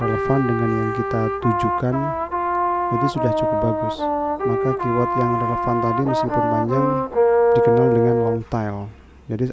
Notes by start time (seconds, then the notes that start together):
0.00 G4
1.41 F4
1.91 E4
2.31 F4
3.15 D#4
3.97 D4
4.39 G4
4.79 F4
6.06 D#4
6.28 D4
6.67 C4
7.14 A#3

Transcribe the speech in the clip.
relevan dengan yang kita tujukan, berarti sudah cukup bagus. Maka keyword yang relevan tadi meskipun panjang dikenal dengan long tail. Jadi